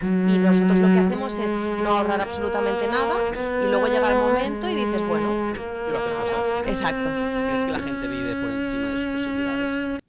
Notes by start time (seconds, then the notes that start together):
0.02 F#3
1.11 G#3
2.22 A#3
3.34 B3
4.43 G#3
5.56 A#3
6.64 C4
7.78 C#4